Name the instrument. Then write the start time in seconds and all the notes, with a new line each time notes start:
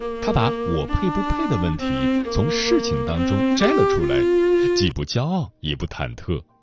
viola
0.00 A#3
0.89 D4
1.78 C4
2.25 A#3
3.15 C4
3.59 G4
3.99 F4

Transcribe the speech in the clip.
他把我配不配的问题从事情当中摘了出来。既不骄傲也不忐忑，